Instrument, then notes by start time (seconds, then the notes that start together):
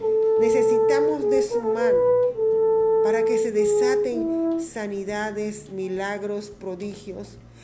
horn
0.00 A4
1.18 G#4
1.50 A#4
1.63 A4
1.77 B4
2.34 A4
3.52 G#4
4.11 E4